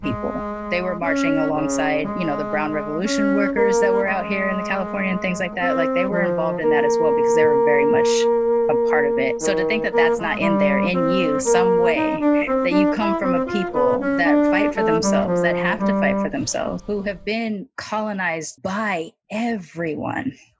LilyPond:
\new Staff \with { instrumentName = "bassoon" } { \time 4/4 \tempo 4 = 118 gis2 cis'4 cis4 | gis2 cis'4 ais4 | gis2. c'4 | f4 ais2.~ |
ais2~ ais8 dis4 ais8 | gis8 g4 c'4 ais4 dis'8 | d'8 c'8 d'8 e'8 c'8 f'8 b8 cis'8 | d'4 a8 g8 f4 g4 | }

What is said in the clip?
people they were marching alongside, you know, the Brown Revolution workers that were out here in the California and things like that. Like they were involved in that as well because they were very much a part of it. So to think that that's not in there in you some way, that you come from a people that fight for themselves, that have to fight for themselves, who have been colonized by everyone.